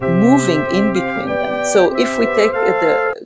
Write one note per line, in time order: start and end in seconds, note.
0.00 0.63 C3
0.00 2.53 G4
0.00 1.26 C5
0.00 0.94 E5
0.66 1.27 C4
0.94 1.25 F5
1.27 1.88 B3
1.27 1.90 D5
1.27 1.90 G5
1.88 2.19 C4
1.88 3.13 C5
1.88 2.52 E5
2.22 2.52 B3
2.52 3.13 A3
2.52 3.13 A4
2.52 3.13 F5